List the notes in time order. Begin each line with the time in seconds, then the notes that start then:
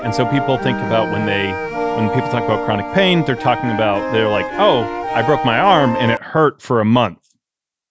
0.00 A#3 D4 A#4 F5
0.28 G#3
0.57 G3 D#4 G5
0.87 F3
1.14 D#3
1.68 A#3 D4 F5
3.36 D#4 G5
3.63 D4
3.91 C4 C5 G#5
4.48 D4 F4 A#4
4.79 F5
5.02 D#4 G5
5.62 C4 C5 A5